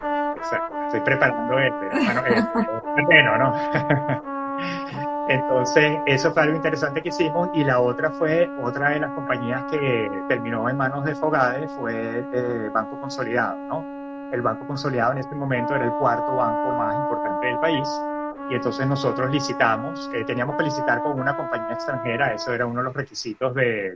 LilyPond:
\new Staff \with { instrumentName = "trombone" } { \time 4/4 \tempo 4 = 85 d'8 e'8 d'2 e'4 | d'2 cis'4 d'4~ | d'4 cis'4 d'4 cis'4~ | cis'1~ |
cis'1~ | cis'2 d'2~ | d'2 cis'2~ | cis'4 d'4 e'2 | }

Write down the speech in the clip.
Exacto estoy preparando el, terreno, ¿no? Entonces, eso fue algo interesante que hicimos. Y la otra fue, otra de las compañías que terminó en manos de Fogade fue eh, Banco Consolidado, ¿no? El Banco Consolidado en este momento era el cuarto banco más importante del país. Y entonces nosotros licitamos, eh, teníamos que licitar con una compañía extranjera, eso era uno de los requisitos de,